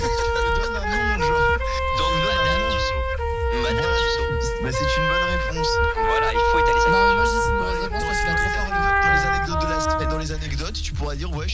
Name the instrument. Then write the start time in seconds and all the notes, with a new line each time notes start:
oboe
0.00 A#4
0.81 G#4
1.18 A#4
1.59 C5
3.18 A#4
4.72 C5
5.55 A#4
5.95 A4
6.33 A#4
7.90 G#4
8.69 G4
9.48 D#4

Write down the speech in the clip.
tu me donnes un nom, genre. Donc, Tu me donnes un Madame. Tussaud. Madame Voilà, Tussaud. Bah, c'est une bonne réponse. Voilà, il faut étaler sa Non mais moi je dis c'est une mauvaise réponse Dans- parce qu'il a dans trop les parlé. anecdotes- Dans les anecdotes de la semaine, dans les anecdotes, tu pourras dire ouais, je